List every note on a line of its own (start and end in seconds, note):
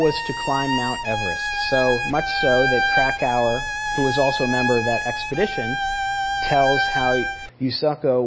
0.00 1.04 A#5
1.04 2.11 G#5
2.14 3.18 G5
3.18 5.32 G#5
5.33 7.48 G5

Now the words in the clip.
was to climb Mount Everest. So much so that Krakauer, who was also a member of that expedition, tells how Yusako